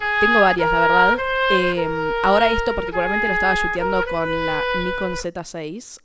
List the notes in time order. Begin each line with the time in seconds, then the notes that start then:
0.00 G#4
0.59 A#4
1.17 C5
1.76 A#4
2.92 G#4
3.79 A#4
4.06 B4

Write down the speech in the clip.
Tengo varias, la verdad. Em, ahora esto particularmente lo estaba shooteando con la Nikon Z6.